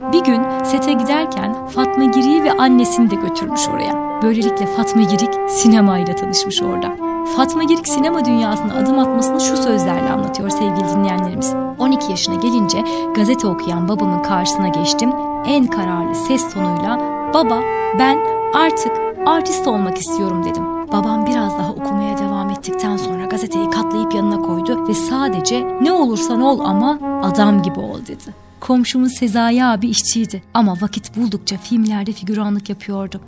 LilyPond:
\new Staff \with { instrumentName = "saxophone" } { \time 4/4 \tempo 4 = 69 c'2 g'4 f'8 e'8 | d'4 g'2~ g'8 f'8 | e'4 d'4 c'2 | d'4 c'8 d'8 e'2 |
d'2 e'4 d'4 | a'2 fis'4 e'4 | d'4 cis'4 fis'4 e'4~ | e'4 fis'4 e'8 d'8 cis'4 | }